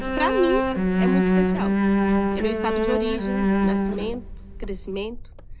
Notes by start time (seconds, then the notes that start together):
0.00 C4
0.75 F#3
1.58 G3
2.41 A3
3.18 G3